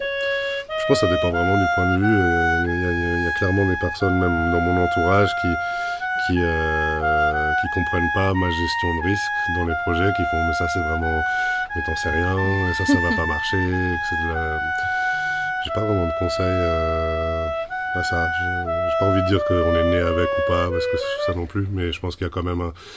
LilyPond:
\new Staff \with { instrumentName = "clarinet" } { \time 4/4 \tempo 4 = 90 cis''4 dis''4 f''4 fis''4 | gis''2 f''2~ | f''4 fis''8 gis''4 f''8 fis''8 gis''8~ | gis''8 ais''4 gis''4 f''4.~ |
f''8 fis''4 gis''4 a''4.~ | a''8 gis''4 fis''2 e''8~ | e''2~ e''8 fis''4. | e''4 d''4 cis''4 b'8 cis''16 d''16 | }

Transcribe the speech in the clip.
Je pense que ça dépend vraiment du point de vue. Il y, a, clairement des personnes, même dans mon entourage, qui, qui euh, qui comprennent pas ma gestion de risque dans les projets, qui font mais ça c'est vraiment mais t'en sais rien et ça ça va pas marcher. La... J'ai pas vraiment de conseils euh, à ça. J'ai pas envie de dire qu'on est né avec ou pas parce que ça non plus, mais je pense qu'il y a quand même